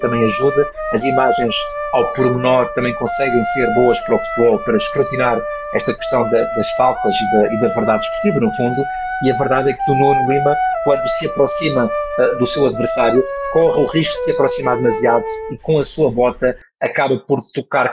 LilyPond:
\new Staff \with { instrumentName = "flute" } { \time 4/4 \tempo 4 = 123 d''4. dis''8 f''4 d''4~ | d''2~ d''16 f''4.~ f''16~ | f''16 e''4 d''2~ d''8.~ | d''16 e''2 fis''4 e''8.~ |
e''4~ e''16 fis''2~ fis''8. | g''4 fis''4 e''4 d''4~ | d''2 e''4 cis''4 | b'8 cis''16 d''16 b'4 a'2 | }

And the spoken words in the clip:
também ajuda, as imagens ao pormenor também conseguem ser boas para o futebol, para escrutinar esta questão da, das faltas e da, e da verdade esportiva, no fundo, e a verdade é que o Nuno Lima, quando se aproxima uh, do seu adversário, corre o risco de se aproximar demasiado e com a sua bota acaba por tocar